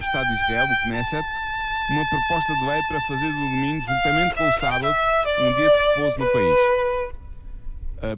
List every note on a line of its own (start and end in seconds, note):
0.00 0.92 G5
0.92 3.87 A5
3.87 4.32 F5
4.36 4.59 E5
4.60 4.70 F5
4.70 4.82 G5
4.82 5.25 E5
5.25 6.16 D5
6.19 7.10 B4